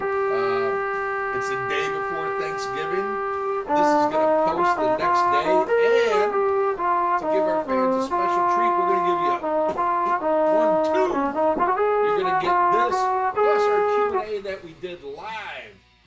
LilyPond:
\new Staff \with { instrumentName = "trombone" } { \time 4/4 \tempo 4 = 135 g'1~ | g'1~ | g'16 d'4 dis'4 f'8 dis'8 f'8.~ | f'16 dis'8 ais'4 gis'8 g'4 f'8.~ |
f'16 dis'4 c'4 f'4.~ f'16~ | f'4~ f'16 dis'8. f'4 dis'4~ | dis'4 cis'8 dis'8 f'16 fis'16 gis'4 fis'8 | f'4 fis'4 gis'4.~ gis'16 fis'16 | }